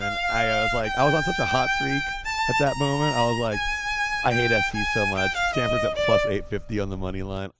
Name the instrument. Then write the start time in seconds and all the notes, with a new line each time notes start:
violin
0.00 F5
0.84 G5
2.24 A5
2.66 A#5
3.51 G#5
4.29 G5
4.74 G#5
5.16 G5
5.35 F5
5.52 D#5
5.95 D5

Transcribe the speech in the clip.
And I was like I was on such a hot streak at that moment. I was like I hate SC so much. Stanford's at plus 850 on the money line.